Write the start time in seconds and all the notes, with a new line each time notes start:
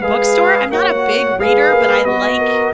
0.00 G#3 G#4 B4 F5
0.69 A#3 F#4 C#5 F#5
1.38 G#3 G#4 B4 F5
1.69 A#3
2.04 B3 F#4 D#5
2.39 A#4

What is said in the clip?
bookstore. I'm not a big reader, but I like